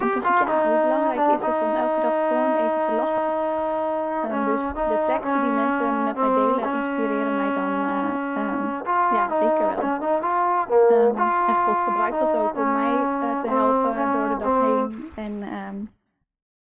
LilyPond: \new Staff \with { instrumentName = "trombone" } { \time 4/4 \tempo 4 = 129 g'8 f'8 dis'4. d'8 dis'4~ | dis'1~ | dis'4~ dis'16 cis'4 dis'4 cis'8.~ | cis'4~ cis'16 c'4 cis'4.~ cis'16~ |
cis'2. f'4 | dis'4 cis'8 dis'8 f'4 ais4 | f'2 dis'4 cis'4~ | cis'4 c'4 cis'4 c'4 | }